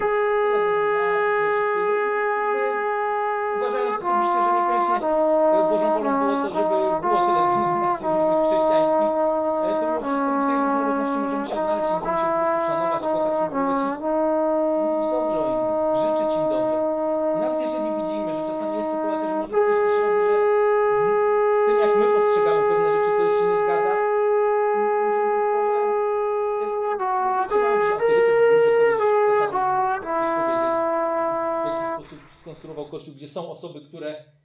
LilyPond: \new Staff \with { instrumentName = "trombone" } { \time 4/4 \tempo 4 = 60 gis'1 | f'4 dis'4 cis'8 dis'8 f'4 | dis'2 cis'4. dis'8 | e'4 dis'8 cis'8 dis'2~ |
dis'2.~ dis'8 gis'8~ | gis'1~ | gis'2. fis'8 gis'8 | ais'4 gis'8 fis'8 e'2 | }